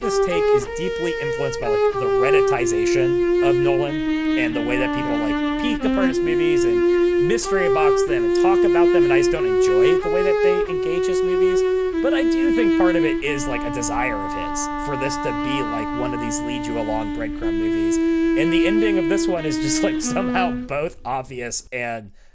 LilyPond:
\new Staff \with { instrumentName = "viola" } { \time 4/4 \tempo 4 = 93 g'8 gis'8 ais'4. gis'8 g'4 | f'2 dis'4 d'4~ | d'4 c'8 f'2 g'8~ | g'8 f'2 fis'4 gis'8~ |
gis'8 fis'2 e'4.~ | e'8 d'2.~ d'8~ | d'2. e'4~ | e'2 dis'4 b4 | }